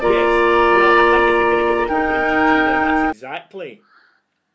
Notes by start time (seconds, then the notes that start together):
0.00 A#3 F4 D5 A#5
1.88 D#4 A#4 G5